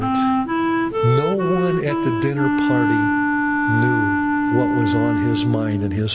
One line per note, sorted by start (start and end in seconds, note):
0.00 0.46 C4
0.46 0.91 E4
0.91 1.36 A4
1.36 1.82 F#4
1.86 2.32 E4
2.32 6.00 D4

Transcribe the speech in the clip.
it. No one at the dinner party knew what was on his mind and his